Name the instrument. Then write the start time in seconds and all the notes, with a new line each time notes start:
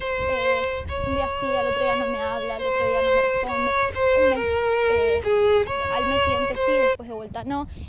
violin
0.00 C5
0.88 C#5
2.58 C5
3.47 C#5
3.94 C5
4.34 A#4
5.24 G#4
5.66 C#5
6.55 C5